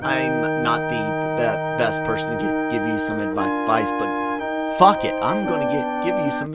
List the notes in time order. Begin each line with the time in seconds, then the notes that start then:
0.00 D#3 D#4 A#4 G5
2.35 D#4
3.36 D4 F4 G#5
4.39 D#4 G5
4.95 C5
5.44 B3 D4 D5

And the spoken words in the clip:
I'm not the be- best person to gi- give you some advi- advice, but fuck it, I'm gonna get give you some